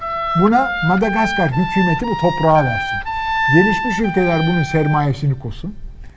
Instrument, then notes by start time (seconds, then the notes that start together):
oboe
0.00 E5
0.51 F5
1.01 G5
1.51 A5
2.02 A#5
2.54 G5
3.04 A5
4.03 G5